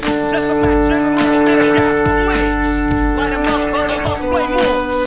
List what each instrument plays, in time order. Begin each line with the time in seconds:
0.00 bassoon D3, clarinet D4, oboe A4, flute F#5
3.33 bassoon D4
4.19 bassoon B3, oboe B4